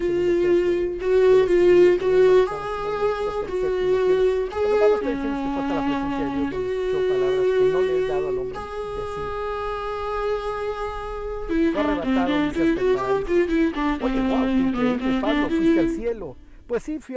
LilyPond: \new Staff \with { instrumentName = "viola" } { \time 4/4 \tempo 4 = 120 f'2 fis'4 f'4 | fis'4 gis'2 fis'4~ | fis'4 gis'4 cis'2~ | cis'4 fis'2.~ |
fis'4 gis'2.~ | gis'2. e'8 d'8 | c'8 d'8 e'8 fis'8 g'8 f'8 e'8 d'8 | c'4. b8 c'8 d'8 e'4 | }